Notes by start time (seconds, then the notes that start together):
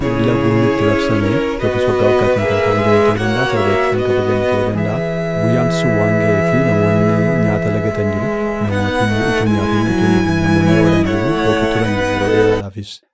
0.00 C#3 E4 G#4 C#5
0.81 C#4
1.19 A#4
1.58 B3 F#4 B4 D#5
2.37 A#3 G#4 E5
2.75 G#3
3.15 A#3 F#4 C#5 F#5
3.55 E5
3.93 B3 B4 D#5
4.73 E3 G#4 E5
7.90 G#3
8.69 B3 D#4 F#5
9.08 A3
9.46 G#3 E4 G#5
9.88 F#3
10.24 E3
10.65 C#5
10.86 D#5
11.05 A3 C#5 F#5
11.82 B3 D#4 B4
12.25 A4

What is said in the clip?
laguun itti labsame yookiis waggaa waggaatiin kan kabajamu ta'uu danda'a torbeetti kan kabajamu ta'uu danda'a. Guyyaamti sun waan ga'ee fi namoonni nyaata lagatan jiru. Namooti ituu nyaatiin ituu dhugin namoonni oolan jiru yookiin turan jiru yeroo dheeraadhaafis.